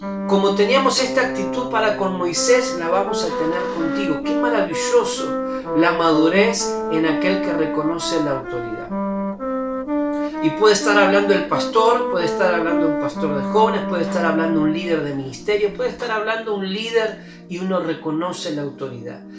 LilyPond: \new Staff \with { instrumentName = "bassoon" } { \time 4/4 \tempo 4 = 128 g2 c2~ | c4 c'4 b8 a8 b4 | cis'4 d'4 b4 c'4 | e4 d8 g8 a4 d'4~ |
d'4 e'4 f'4 g4 | c'4 d'4 dis'4 d'4~ | d'8 c'8 b4 a4 d'4 | g1 | }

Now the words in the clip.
Como teníamos esta actitud para con Moisés, la vamos a tener contigo. Qué maravilloso la madurez en aquel que reconoce la autoridad. Y puede estar hablando el pastor, puede estar hablando un pastor de jóvenes, puede estar hablando un líder de ministerio, puede estar hablando un líder y uno reconoce la autoridad